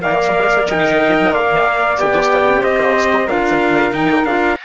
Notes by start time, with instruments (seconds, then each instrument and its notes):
0.00 cello A#3, clarinet A#4, flute D5, trumpet F5
0.67 cello D#4, flute D#5, trumpet G5
1.32 cello A#3, flute D5, trumpet F5
1.97 cello B3, clarinet G4, trumpet G5
2.61 cello C4, flute C5, trumpet D#5
3.26 cello D4, clarinet F4, flute A#4, trumpet F5
3.92 cello D#4, clarinet D#4, trumpet G5
4.24 cello D4, clarinet F4, trumpet F5